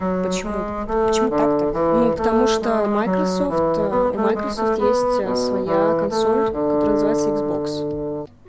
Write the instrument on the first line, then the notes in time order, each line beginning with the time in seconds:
bassoon
0.00 F#3
0.43 G#3
0.87 A3
1.29 D3
1.73 E3
2.17 A3
2.61 G#3
3.05 F#3
3.48 E3
3.89 B3
4.16 A3
4.33 G#3
4.56 A3
4.78 B3
5.24 B2
5.65 E3
6.09 A3
6.52 D3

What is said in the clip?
почему? Почему так-то? Ну, потому что Microsoft, э, у Microsoft есть э, своя консоль, которая называется Xbox.